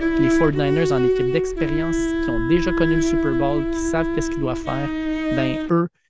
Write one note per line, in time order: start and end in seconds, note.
0.00 0.52 E4
0.53 1.55 F#4
1.55 4.64 E4
4.64 5.68 D#4